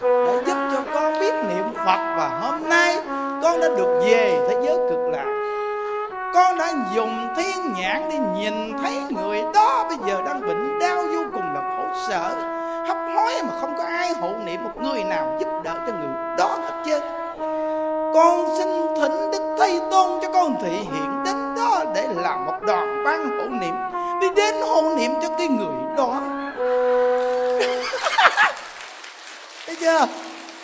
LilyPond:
\new Staff \with { instrumentName = "trombone" } { \time 4/4 \tempo 4 = 69 b8 cis'8 dis'4 e'4 dis'8 cis'8 | b2 gis'4 fis'4~ | fis'4 dis'4 cis'8 dis'8 e'8 fis'8 | gis'4 fis'4 e'2~ |
e'4 dis'4 e'2 | dis'1 | cis'4 dis'8 fis'8 gis'4 fis'8 f'8 | dis'2 cis'8 b4. | }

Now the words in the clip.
đã giúp cho con biết niệm phật và hôm nay con đã được về thế giới cực lạc con đã dùng thiên nhãn để nhìn thấy người đó bây giờ đang bệnh đau vô cùng là khổ sở. Hấp hối mà không có ai hộ niệm một người nào giúp đỡ cho người đó hết chứ. Con xin thỉnh đức thầy tôn cho con thị hiện đến đó để làm một đoàn ban hộ niệm, đi đến hộ niệm cho cái người đó. Thấy chưa?